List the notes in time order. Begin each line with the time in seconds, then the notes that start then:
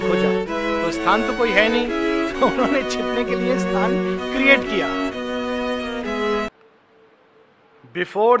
0.00 F#3 F#4 A4 C#5
0.46 G#3 E4 B4 E5
0.92 A3 C#5 F#5
1.38 B3 D#4 B4
1.64 A4
1.86 C#4 E4 G#4 E5
2.28 A#3 C#4 F#4 F#5
2.58 E5
2.79 B3 D#5
3.25 F#3 A#3 C#5
4.17 B3 D#5
4.65 A#3 C#4 E5
5.11 B3 D#5
5.79 A#3
6.02 G#3 G#4 E5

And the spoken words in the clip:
खोजा। तो स्थान तो कोई है नहीं तो उन्होंने छिपने के लिए स्थान क्रिएट किया। Before